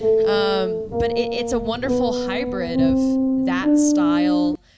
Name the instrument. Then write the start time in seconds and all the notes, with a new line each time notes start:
tuba
0.00 A3
0.91 A#3
1.86 B3
2.74 C4
3.62 D4